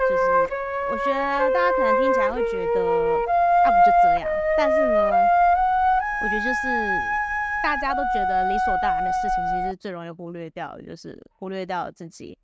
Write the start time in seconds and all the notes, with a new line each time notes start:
0.00 C5
0.49 C#5
1.38 C5
2.35 A#4
3.26 F5
4.21 D#5
5.11 F5
5.55 F#5
6.00 G#5
7.87 F#5